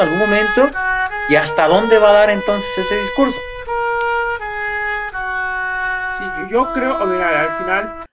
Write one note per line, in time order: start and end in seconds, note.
0.00 0.72 G#4
0.73 1.09 F#4
1.09 1.46 G#4
1.46 2.19 A#4
2.19 3.66 B4
3.67 4.39 A#4
4.39 5.12 G#4
5.12 6.59 F#4
6.62 8.06 E4